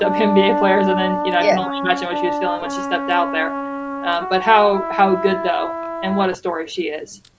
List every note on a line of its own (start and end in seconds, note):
0.00 1.58 D4
1.58 2.09 C#4
2.09 2.61 D4
2.64 4.20 C#4
4.20 4.72 F#4
4.72 6.30 E4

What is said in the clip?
WNBA players. And then, you know, I can only imagine what she was feeling when she stepped out there. Um, but how how good though, and what a story she is.